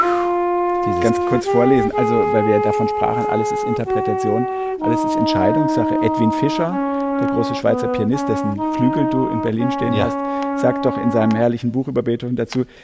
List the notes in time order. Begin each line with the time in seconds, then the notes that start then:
0.00 F4
1.42 G4
1.90 G#4
3.82 F#4
4.77 D#4
6.66 C#4
7.62 B3
8.09 C#4
8.55 D#4
9.54 C#4